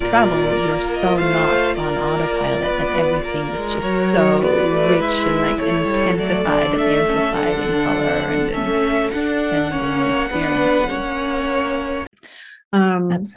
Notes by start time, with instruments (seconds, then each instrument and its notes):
0.00 cello A#2, viola F4, violin A#4 D5
0.57 cello A#3
0.93 violin D#5
1.17 cello A3, violin C5 F5
1.74 cello A#3, violin A#4 D5
2.62 cello B3, violin B4
3.24 cello A#3, violin A#4
3.56 cello G#3
3.81 cello F#3, viola F#4, violin C#5
4.41 cello B3, violin B4 D5
4.71 cello A3
4.99 cello G#3, viola E4, violin E5
5.58 cello A3, violin A4 C#5
5.84 cello G3
6.15 cello F#3, viola A3, violin D5
6.45 cello D3, viola D4
6.76 cello A3, violin E5
7.06 viola C#4
7.32 cello D3, viola D4, violin F#5
8.51 cello A3, viola C#4, violin E5
9.10 cello D4, viola D4, violin F#5
9.70 cello A#3, viola C#4, violin C#5
10.29 cello B3, viola D4, violin B4
10.87 cello A#3, viola C#4, violin C#5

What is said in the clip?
travel you're so not on autopilot and everything is just so rich and like intensified and amplified in color and in and in experiences um